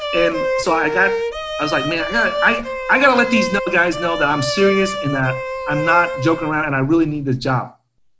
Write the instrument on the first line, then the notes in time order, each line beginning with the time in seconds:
violin
0.00 D5
0.32 C5
0.66 A#4
1.31 D#5
1.97 D5
2.63 C5
3.91 D5
5.23 C5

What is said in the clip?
And so I got, I was like, man, I got, I, I got to let these guys know that I'm serious and that I'm not joking around and I really need this job.